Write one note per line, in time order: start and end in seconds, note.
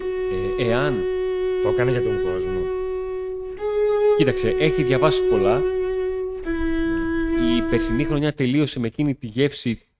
0.00 3.56 F#4
3.58 4.29 G#4
4.29 6.43 F#4
6.44 8.20 E4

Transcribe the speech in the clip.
Ε, εάν, Το έκανε για τον κόσμο. κοίταξε, έχει διαβάσει πολλά. Ναι. Η περσινή χρονιά τελείωσε με εκείνη τη γεύση,